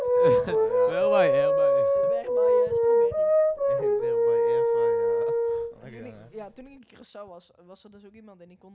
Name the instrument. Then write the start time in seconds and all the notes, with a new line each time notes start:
horn
0.00 B4
0.48 A4
0.69 B4
0.90 C#5
2.24 B4
2.68 A#4
3.11 D#5
3.57 C#5
3.79 G#4
3.99 A#4